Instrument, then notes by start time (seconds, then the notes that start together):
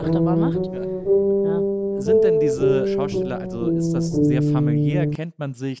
tuba
0.02 E3
0.53 F#3
1.04 G3
2.05 A3
2.59 G3
3.12 F#3
3.60 E3
4.13 D3